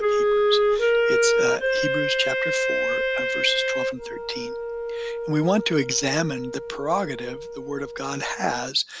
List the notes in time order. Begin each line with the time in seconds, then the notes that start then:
0.00 G#4
0.79 A#4
1.59 C5
3.93 A#4